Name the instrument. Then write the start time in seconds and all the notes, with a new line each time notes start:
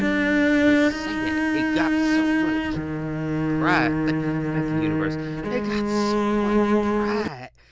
cello
0.00 D4
0.91 D#4
2.75 D#3
5.43 G#3